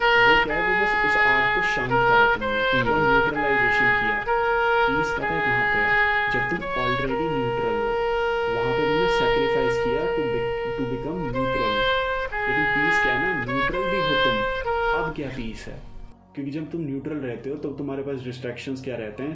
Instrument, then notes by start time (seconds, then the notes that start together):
oboe
0.00 A#4
0.48 G#4
1.89 A#4
2.41 C5
2.85 A#4
3.34 G#4
4.26 A#4
5.20 G#4
6.60 C#5
7.09 A#4
11.33 C5
12.31 G#4
13.47 C#5
13.72 C5
14.65 A#4